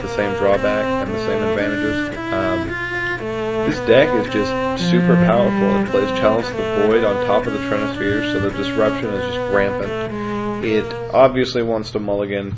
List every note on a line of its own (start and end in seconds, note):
0.00 0.53 A#3
0.55 1.06 C4
1.06 1.58 A3
1.58 2.11 D4
2.15 2.68 E4
2.68 3.19 F4
3.19 3.72 A3
3.73 4.26 B3
4.27 4.79 C4
4.79 5.32 F3
5.33 5.86 G3
5.87 6.40 C4
6.42 6.51 B3
6.51 6.91 A3
6.91 7.44 B3
7.45 7.95 C#4
7.95 8.48 D4
8.53 9.03 C#4
9.03 9.82 B3
9.84 10.10 A3
10.10 10.63 G#3
10.65 11.18 A#3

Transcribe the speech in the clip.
the same drawback and the same advantages. Um, this deck is just super powerful. It plays Chalice of the Void on top of the Trinispheres, so the disruption is just rampant. It obviously wants to mulligan